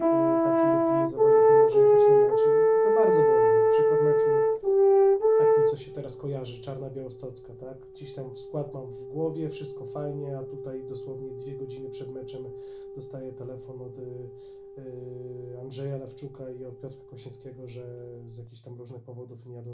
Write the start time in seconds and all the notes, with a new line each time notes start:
0.00 E4
1.16 A4
1.72 G#4
2.29 A4
4.62 G4
5.20 A4
5.76 G4